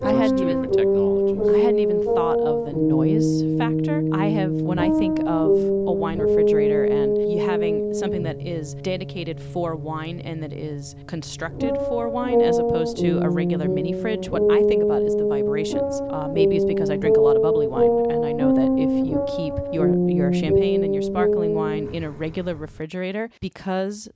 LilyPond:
\new Staff \with { instrumentName = "tuba" } { \time 4/4 \tempo 4 = 88 c'4 g4 gis4 ais4 | dis2. dis'4 | g4 gis2. | cis1~ |
cis4 cis'4 ais4 f4 | fis4 gis2 cis'4 | g4 a4 ais4 c'4 | cis'4 f4 g4 gis4 | }